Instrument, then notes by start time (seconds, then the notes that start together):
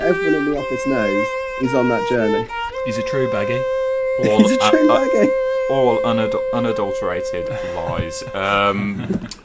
violin
0.00 G4
0.57 C5
1.63 A#4
2.18 A4
2.48 A#4
2.72 C5